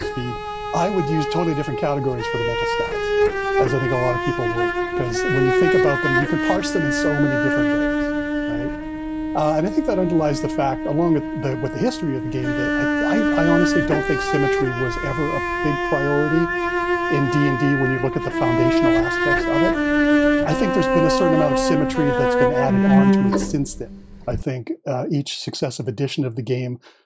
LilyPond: \new Staff \with { instrumentName = "cello" } { \time 4/4 \tempo 4 = 82 gis'2. ais'4 | gis'8 g'8 f'2 fis'4 | f'8 dis'8 d'2. | dis'1~ |
dis'4 d'2 g'4 | f'1~ | f'4 e'4 f'8 e'8 d'4 | c'2 b4 g4 | }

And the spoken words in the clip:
speed. I would use totally different categories for the mental stats, as I think a lot of people would, because when you think about them, you can parse them in so many different ways, right? Uh, and I think that underlies the fact, along with the with the history of the game, that I, I, I honestly don't think symmetry was ever a big priority in D&D when you look at the foundational aspects of it. I think there's been a certain amount of symmetry that's been added onto it since then. I think uh, each successive edition of the game